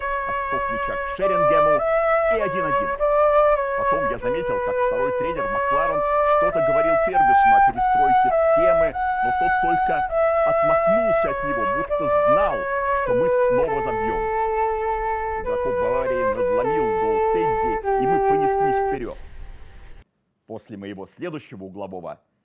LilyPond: \new Staff \with { instrumentName = "flute" } { \time 4/4 \tempo 4 = 101 cis''2 d''4 e''4 | cis''4 d''4 cis''4 b'4~ | b'4 cis''4 d''4 e''4 | g''4 fis''4 e''4 fis''4~ |
fis''4 e''2 cis''4 | d''4 cis''4 b'4 a'4~ | a'2 b'4 c''8 b'8 | a'2 g'2 | }